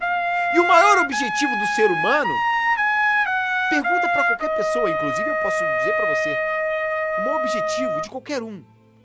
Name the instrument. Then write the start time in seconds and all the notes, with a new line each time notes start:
trumpet
0.00 F5
1.10 G#5
2.23 A#5
2.76 G#5
3.26 F#5
3.83 F5
4.39 D#5